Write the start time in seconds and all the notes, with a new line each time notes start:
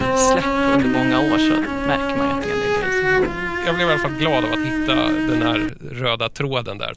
0.00 C4
0.40 C#4
0.82 D#4
1.65 C#4
2.41 G#4
2.82 F#4
3.25 F4
4.07 D#4